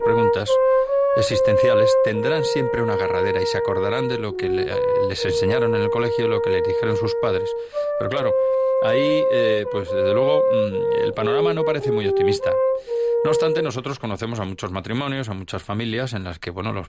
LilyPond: \new Staff \with { instrumentName = "horn" } { \time 4/4 \tempo 4 = 140 ais'4 c''4 cis''4 c''4~ | c''4 ais'2.~ | ais'2 fis'4 b'4 | ais'1~ |
ais'2 d''4 c''4~ | c''2~ c''8 b'8 c''4~ | c''4 ais'4 gis'4 ais'8 gis'8 | g'4 c''4 ais'2 | }